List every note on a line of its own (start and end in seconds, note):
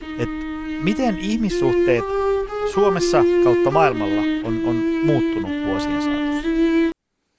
0.01 1.49 D#4
1.49 1.96 F4
1.96 2.46 G4
2.48 2.73 G#4
2.73 2.98 G4
2.98 3.70 F4
3.70 3.92 G4
3.92 4.42 D#4
4.46 5.45 E4
5.45 6.43 D4
6.43 6.92 E4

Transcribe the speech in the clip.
että miten ihmissuhteet Suomessa kautta maailmalla on, on muuttunut vuosien saatossa?